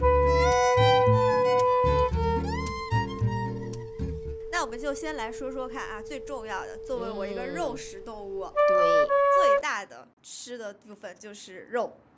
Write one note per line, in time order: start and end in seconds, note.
0.00 2.10 B4
2.10 8.53 A4
8.54 9.06 D5
9.06 9.59 C#5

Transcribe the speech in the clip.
我们就先来说说看啊，最重要的，作为我一个嗯肉食动物，对啊最大的吃的部分就是肉，